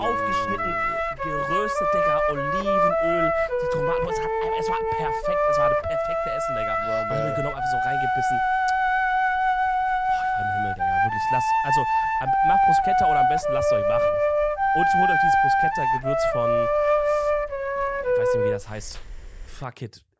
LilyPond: \new Staff \with { instrumentName = "flute" } { \time 4/4 \tempo 4 = 103 cis''4 e''4 cis''4 d''4 | cis''8 d''8 e''4 b'4 a'4~ | a'4 d''4 e''2~ | e''4 fis''2.~ |
fis''2~ fis''8 g''8 a''4~ | a''4 g''4 fis''4 d''4~ | d''4 g''2 a''8 e''8 | d''2 cis''4 b'4 | }